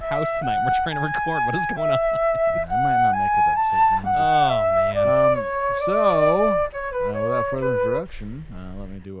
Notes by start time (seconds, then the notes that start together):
0.00 E5
0.42 F#5
0.90 G#5
1.76 E5
2.67 F#5
3.12 G#5
3.55 A5
4.03 F#5
4.48 E5
4.94 D5
5.35 C#5
5.79 D5
6.72 C#5
6.92 B4
7.13 C#5
7.60 B4